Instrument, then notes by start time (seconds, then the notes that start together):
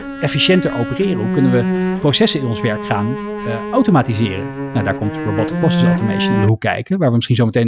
cello
0.00 C#4
1.01 F#3
1.99 G#3
4.01 C#3
5.00 D#3
5.50 F3
5.99 G3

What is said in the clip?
efficiënter opereren? Hoe kunnen we processen in ons werk gaan uh, automatiseren? Nou, daar komt robotic process automation om de hoek kijken, waar we misschien zo meteen